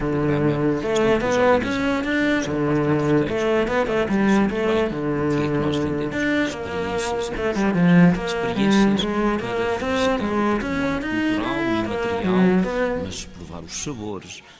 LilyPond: \new Staff \with { instrumentName = "cello" } { \time 4/4 \tempo 4 = 147 d2 a4 b4 | cis'4 d'4 d2 | a4 b8 a8 g4 a4 | d2. d'4 |
ais2 a8 g8 f4 | ais4 g4 gis4 ais4 | c'4 gis4 cis'4 dis'4 | e'4 ais4 fis4 b4 | }